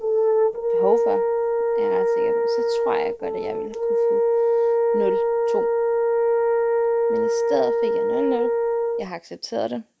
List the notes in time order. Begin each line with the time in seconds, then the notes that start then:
0.00 A4
0.54 A#4
3.20 A4
3.72 A#4